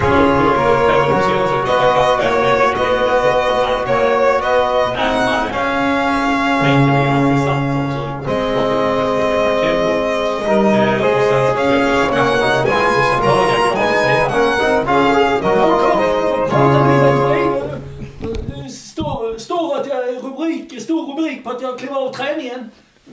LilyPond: <<
  \new Staff \with { instrumentName = "violin" } { \time 4/4 \tempo 4 = 109 cis''2. dis''4 | cis''4 dis''2 cis''4 | dis''4 fis''4 f''2~ | f''2. dis''4~ |
dis''1~ | dis''4 f''4 fis''4 gis''4 | ais''4 gis''4 fis''4 f''4 | dis''2 cis''2 | }
  \new Staff \with { instrumentName = "saxophone" } { \time 4/4 gis'4 ais'2 b'4 | cis''4 b'2 cis''4 | b'4 gis'2.~ | gis'1~ |
gis'2. ais'4 | c''4 cis''2 b'4 | ais'4 b'4 ais'4 gis'4 | ais'4 c''4 gis'2 | }
  \new Staff \with { instrumentName = "trombone" } { \time 4/4 f'2 fis'2~ | fis'1~ | fis'4 dis'4 cis'2~ | cis'2. c'4~ |
c'2. dis'4 | gis'2 cis'8 dis'8 f'4~ | f'4 dis'4 cis'8 dis'8 f'8 gis'8 | fis'8 f'8 dis'4 f'2 | }
  \new Staff \with { instrumentName = "double bass" } { \time 4/4 cis'4 ais4 fis4 b4 | ais4 b2 ais4 | b4 c'4 cis'2 | cis2. gis4~ |
gis2. g4 | gis4 cis'4 ais4 gis4 | fis4 gis4 ais8 c'8 cis'4 | fis4 gis4 cis2 | }
>>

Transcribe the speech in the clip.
Då, då, fem minuter senare så går jag och tar kaffe och det ligger längre bort och närmare närmare eh, bänken där Granqvist satt då. Och så pratar jag med presschefen Kakembo. Eh, och sen så ska jag gå in och ta kaffe och då går han. Då så hör jag Granen säga eh, Jakob, vi får prata med dina kollegor. Det står, står att jag rubrik, stor rubrik på att jag klev av träningen.